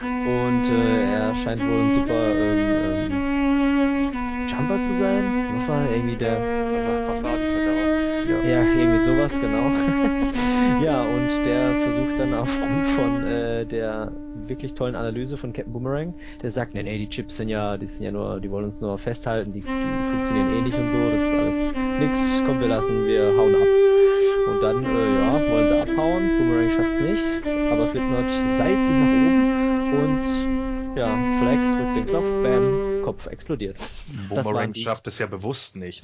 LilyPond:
\new Staff \with { instrumentName = "viola" } { \time 4/4 \tempo 4 = 58 b4. cis'8 dis'4 cis'4 | b2 ais4 dis'4 | e'4 cis'4 b8 d'4. | cis'4 d'2.~ |
d'2. c'4 | d'4 c'4 g'2 | c'8 d'8 e'4. d'8 c'4~ | c'2 b4 g4 | }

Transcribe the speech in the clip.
Und äh, er scheint wohl ein super ähm, ähm, Jumper zu sein. Was war er? irgendwie der Also Fassadenkletterer. Ja. ja, irgendwie sowas, genau. ja, und der versucht dann aufgrund von äh, der wirklich tollen Analyse von Captain Boomerang, der sagt, nee, nee, die Chips sind ja, die sind ja nur, die wollen uns nur festhalten, die, die funktionieren eh nicht und so, das ist alles nix, komm, wir lassen, wir hauen ab. Und dann, äh, ja, wollen sie abhauen, Boomerang schafft's nicht, aber Slipknot seilt sich nach oben und ja, Flag drückt den Knopf, bam, Kopf explodiert. Boomerang schafft es ja bewusst nicht.